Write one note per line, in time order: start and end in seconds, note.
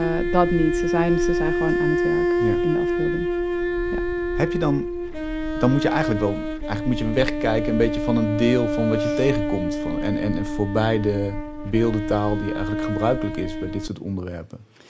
0.00 5.12 F4
5.13 6.59 D#4
6.61 11.73 D4
11.73 13.88 D#4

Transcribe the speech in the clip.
dat niet. Ze zijn, ze zijn gewoon aan het werk Ja. in de afbeelding. Heb je dan, dan moet je eigenlijk wel, eigenlijk moet je wegkijken een beetje van een deel van wat je tegenkomt. Van, en, en, en voorbij de beeldentaal die eigenlijk gebruikelijk is bij dit soort onderwerpen.